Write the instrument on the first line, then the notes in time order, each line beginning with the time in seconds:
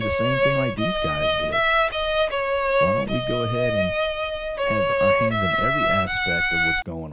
violin
0.00 C#5
0.77 D#5
1.51 E5
1.91 D#5
2.30 C#5
3.08 D#5
4.57 C#5
5.31 E5
6.06 F#5